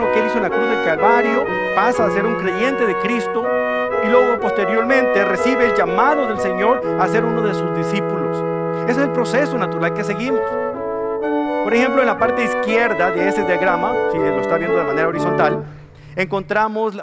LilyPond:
<<
  \new Staff \with { instrumentName = "trumpet" } { \time 4/4 \tempo 4 = 123 b'4 fis''4 e''4 dis''4 | cis''2. dis''4 | e''4 fis''8 e''8 dis''4 e''4 | fis''8 e''8 dis''4 e''2~ |
e''1~ | e''2. fis''4~ | fis''4 d''4 e''4 fis''4~ | fis''4 e''2 d''4 | }
  \new Staff \with { instrumentName = "horn" } { \time 4/4 fis'2 gis'8 ais'8 b'4~ | b'4 ais'2 b'4~ | b'4 cis''4 b'2 | cis''4 b'2.~ |
b'1~ | b'4 cis''4 a'4. b'8 | cis''4 b'4. a'4. | b'2 a'8 g'8 fis'4 | }
  \new Staff \with { instrumentName = "trombone" } { \time 4/4 dis'4 cis'4 b8 cis'8 dis'8 b8 | gis'4 fis'2. | gis'4 fis'2 gis'4 | fis'2 gis'2~ |
gis'1~ | gis'4 a'4 e'4 d'4 | cis'4 fis'4 e'4 d'4~ | d'2 cis'4 a4 | }
  \new Staff \with { instrumentName = "tuba" } { \time 4/4 b4 ais4 gis4 fis4 | f4 fis2 b4 | ais8 gis8 ais4 b4 ais8 gis8 | ais4 b4 e2~ |
e1~ | e4 a8 b8 cis'4 d'4 | ais4 b4 cis'4 d'8 cis'8 | b8 a8 g4 a4 d4 | }
>>